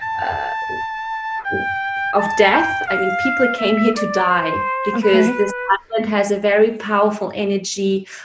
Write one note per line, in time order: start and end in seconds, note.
0.00 1.43 A5
1.44 2.15 G5
2.17 2.52 A5
2.52 2.87 G5
2.87 3.58 F5
3.58 3.94 E5
3.95 4.29 D5
4.29 5.01 C5
5.01 5.73 B4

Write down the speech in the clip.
Uh, of death. I mean people came here to die because okay. this island has a very powerful energy